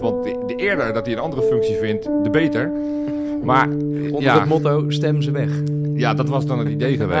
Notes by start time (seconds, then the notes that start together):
0.00 B3
0.73 C#4
1.36 A3
2.05 D4
3.42 D3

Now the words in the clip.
Want de, de eerder dat hij een andere functie vindt, de beter. Maar Onder ja, het motto, stem ze weg. ja, dat was dan het idee geweest.